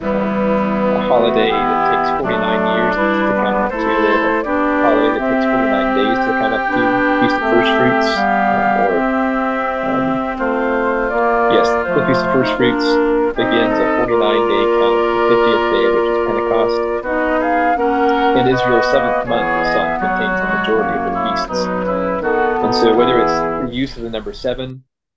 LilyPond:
<<
  \new Staff \with { instrumentName = "flute" } { \time 4/4 \tempo 4 = 81 e'4. fis'8 g'4 a'4 | b'4 c''4 d''4 e''4 | g''2 e''4 f''4 | e''2 c''4 d''4 |
c''4 ais'4 dis''4 d''4~ | d''2. dis''8 f''8 | fis''4 dis''4 cis''8 dis''16 e''16 cis''4~ | cis''4 b'4 a'4 gis'4 | }
  \new Staff \with { instrumentName = "oboe" } { \time 4/4 b2 e'4 d'4~ | d'4 a'4 g'2~ | g'1~ | g'2 f'2~ |
f'2 g'8 a'8 ais'4~ | ais'2. fis'8 gis'8 | ais'4 fis'4 gis'4 fis'4~ | fis'8 e'8 dis'8 e'8 fis'8 dis'8 e'4 | }
  \new Staff \with { instrumentName = "clarinet" } { \time 4/4 g4. a8 b4 a4 | e'8 b8 e'4 d'4 c'4~ | c'4 d'4 c'4 b4 | c'2. ais4 |
a4 d'4 dis'4 f'4~ | f'2. dis'4 | cis'4 b8 ais8 b4. gis8 | ais4 fis4 b2 | }
  \new Staff \with { instrumentName = "bassoon" } { \time 4/4 e2. fis4 | g4 a4 b4 c'4~ | c'4 b4 a4 g4 | c'2 a4 ais4 |
f8. dis'16 ais4 c'4 ais4~ | ais2. b4 | ais4 b4 e4 fis4 | fis,4 b,8 cis8 dis8 b,8 e4 | }
>>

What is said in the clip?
um, a holiday that takes 49 years to count up to, they have a holiday that takes 49 days to count up to, the Feast of First Fruits, um, or um, yes, the Feast of First Fruits begins a 49 day count, the 50th day, which is Pentecost. And Israel's seventh month itself contains the majority of their feasts. And so, whether it's the use of the number seven,